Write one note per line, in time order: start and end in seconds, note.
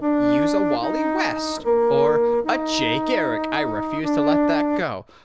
0.00 0.80 D4
0.80 1.60 D#4
1.64 2.43 A#3
2.43 4.02 D#4
4.02 4.82 D4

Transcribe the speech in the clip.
Use a Wally West or a Jay Garrick. I refuse to let that go.